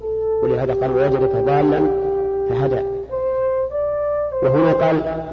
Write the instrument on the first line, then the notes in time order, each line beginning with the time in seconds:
horn
0.00 A4
0.62 G4
3.09 C5
3.71 D5
4.31 C5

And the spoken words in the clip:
ولهذا قال ووجدك ضالا فهدى. وهنا قال